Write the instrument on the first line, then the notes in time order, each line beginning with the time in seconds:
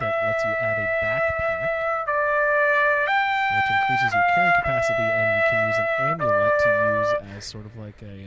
trumpet
0.00 E5
2.06 D5
3.07 G5
4.11 F5
4.63 E5
6.19 D5